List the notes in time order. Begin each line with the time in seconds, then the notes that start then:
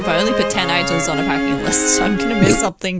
0.00 G#3 G#4 C5 D#5
0.50 C#3 C#5 F5
1.06 C#4 G#4
1.59 C4 D#4 F#5
2.13 C#4 F5